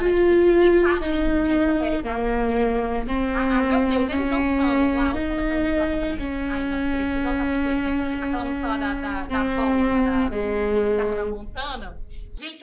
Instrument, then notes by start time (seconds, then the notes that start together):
viola
0.00 F4
1.00 D#4
2.03 A#3
3.07 C4
4.11 C#4
5.14 D#4
6.18 C#4
9.28 C4
10.31 G#3